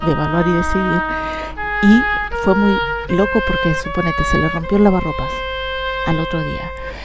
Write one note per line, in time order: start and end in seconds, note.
0.00 1.52 D#4
1.56 2.30 G#4
2.30 3.07 A#4
3.08 3.83 C5
3.83 4.60 C#5
4.62 6.93 C5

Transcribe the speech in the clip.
de evaluar y decidir, y fue muy loco porque, suponete, se le rompió el lavarropas al otro día.